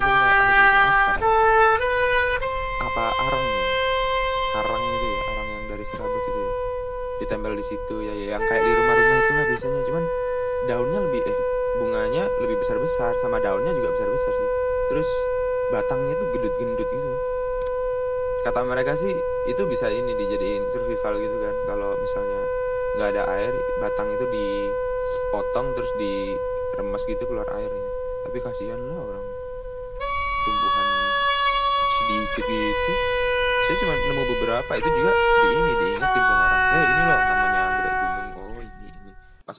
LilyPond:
\new Staff \with { instrumentName = "oboe" } { \time 4/4 \tempo 4 = 50 g'4 a'8 b'8 c''2~ | c''4 b'2 a'4 | b'1~ | b'1~ |
b'1~ | b'1~ | b'4 cis''2 b'4~ | b'4 ais'4 fis'2 | }